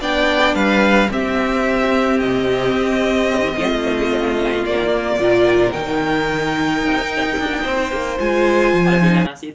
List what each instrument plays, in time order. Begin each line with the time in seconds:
0.00 cello B3, viola D4, violin D5 G5
0.54 cello G3, violin B4 F5
1.09 viola C4, cello C4, violin G4 E5
2.19 cello C3, violin D#5
2.72 cello C4
3.56 cello A3, violin F4
4.64 cello A#3, viola A#3, violin D5
5.19 cello A#2, viola F4, violin A#4
5.72 cello D#3, viola D#4, violin G5
6.82 cello D#4
7.38 cello D4
7.62 cello C4, violin C5
7.91 cello A#3
8.19 cello G#3, viola F4, violin G#5
8.73 cello F3
9.01 viola D#4